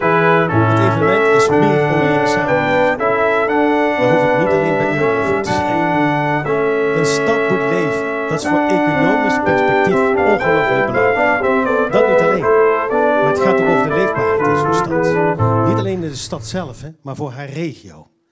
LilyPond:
<<
  \new Staff \with { instrumentName = "trumpet" } { \time 4/4 \tempo 4 = 121 b'4 a'4 e''4 fis''4~ | fis''4 g''4 e''4 fis''4~ | fis''4 e''2 fis''4~ | fis''4 e''2.~ |
e''4 fis''2 g''4 | e''8 f''8 g''4 f''4 e''8 d''8 | e''4 c''4 d''4 e''4 | d''8 c''8 b'8 a'8 b'4 a'4 | }
  \new Staff \with { instrumentName = "horn" } { \time 4/4 gis'4 e'4 a'2~ | a'4 b'4 a'2 | b'2 a'2~ | a'1~ |
a'2. g'4~ | g'4 c''8 b'8 c''8 d''8 g'8 a'8 | b'4 a'4. g'4. | a'2 gis'4 e'4 | }
  \new Staff \with { instrumentName = "trombone" } { \time 4/4 e'4 cis'2 d'4~ | d'2 e'4 d'4~ | d'2 cis'4 d'4~ | d'4 cis'2.~ |
cis'4 d'2. | c'8 d'8 e'4. d'8 c'4 | b4 e'4 d'4 c'8 d'8 | e'4 f'4 b8 d'8 c'4 | }
  \new Staff \with { instrumentName = "tuba" } { \time 4/4 e4 a,4 a4 d4 | cis'4 b4 cis'4 d'4 | b4 g4 a8 g8 fis8 e8 | d4 a2.~ |
a4 d'4 c'4 b4 | c'8 b8 a8 g8 a8 b8 c'8 b8 | a8 gis8 a4 b4 c'4 | a4 d8 e16 f16 e4 a,4 | }
>>